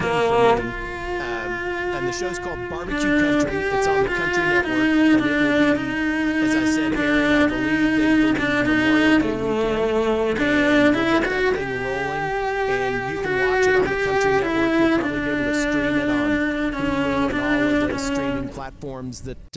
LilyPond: \new Staff \with { instrumentName = "cello" } { \time 4/4 \tempo 4 = 104 ais4 f'2.~ | f'4 d'4 g'4 f'4 | dis'4 d'4 dis'2 | d'4 dis'4. d'8 dis'4 |
a2 d'4 e'8 fis'8 | g'2. fis'4 | g'4 e'4 d'2~ | d'4 cis'4 d'4 cis'4 | }